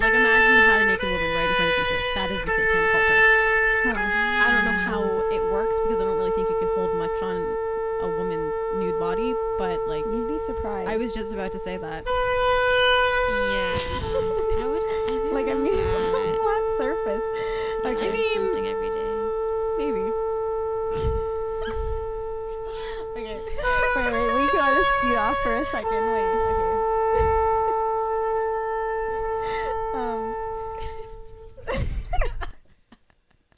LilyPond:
\new Staff \with { instrumentName = "oboe" } { \time 4/4 \tempo 4 = 61 a'4 b'4. a'4. | gis'4 a'2.~ | a'1~ | a'16 b'2 a'4.~ a'16~ |
a'1~ | a'1 | b'8 cis''4.~ cis''16 a'4.~ a'16~ | a'1 | }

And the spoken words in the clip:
Like imagine you had a naked woman right in front of you here. That is the satanic altar. huh I don't know how it works because I don't really think you can hold much on a woman's nude body, but like you'd be surprised I was just about to say that. Yeah, I would. I didn't like I know mean it's a flat surface You Okay. I mean- something every day. Maybe. okay wait wait we gotta scoot off for a second wait okay um